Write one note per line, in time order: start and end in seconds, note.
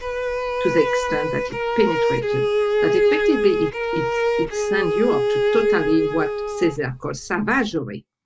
0.00 1.50 B4
1.51 2.22 A#4
2.22 3.72 G#4
3.72 4.47 A#4
4.50 6.75 G#4